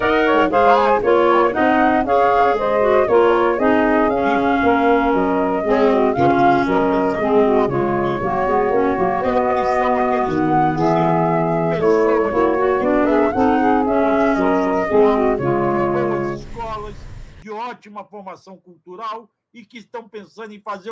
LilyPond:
<<
  \new Staff \with { instrumentName = "flute" } { \time 4/4 \tempo 4 = 117 fis''4 f''8 gis''8 cis''4 fis''4 | f''4 dis''4 cis''4 dis''4 | f''2 dis''2 | f''4 dis''2 cis''4~ |
cis''2 dis''2 | fis''4 e''2 cis''4~ | cis''4 d''8 e''8 fis''4 e''4 | dis''2 cis''2 | }
  \new Staff \with { instrumentName = "saxophone" } { \time 4/4 dis''8 cis''8 c''4 cis''4 dis''4 | cis''4 c''4 ais'4 gis'4~ | gis'4 ais'2 gis'8 fis'8 | f'4 ais'4 gis'8 fis'8 f'4 |
fis'1~ | fis'4 gis'2 e'4 | fis'4. gis'8 a'8 gis'4. | ais'4 gis'8 fis'8 f'2 | }
  \new Staff \with { instrumentName = "clarinet" } { \time 4/4 ais'4 gis'4 f'4 dis'4 | gis'4. fis'8 f'4 dis'4 | cis'2. c'4 | cis'2 c'4 gis4 |
ais8 b8 cis'8 ais8 b2~ | b2. a8. gis16 | e'8 fis'8 d'4 dis'4 cis'4~ | cis'4 c'4 gis2 | }
  \new Staff \with { instrumentName = "tuba" } { \time 4/4 dis'4 gis4 ais4 c'4 | cis'4 gis4 ais4 c'4 | cis'4 ais4 fis4 gis4 | cis4 fis4 gis4 cis4 |
fis8 gis8 ais8 fis8 b2 | dis4 e2 a4 | ais4 b4 c'4 cis'4 | fis4 gis4 cis2 | }
>>